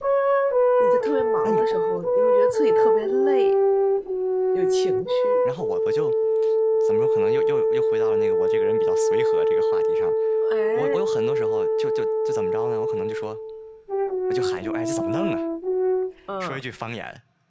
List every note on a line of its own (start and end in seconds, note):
0.01 0.51 C#5
0.51 1.00 B4
1.00 2.01 A4
2.03 2.53 B4
2.53 3.01 A4
3.01 4.02 G4
4.05 5.05 F#4
5.05 5.56 B4
5.58 13.88 A4
13.88 14.09 G4
14.09 14.59 F#4
14.61 15.62 E4
15.62 16.13 F#4